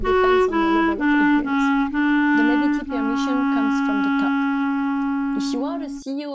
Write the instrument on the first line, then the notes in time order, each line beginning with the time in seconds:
clarinet
0.02 F#4
0.49 E4
0.97 D4
1.42 C#4
1.90 D4
2.85 C#4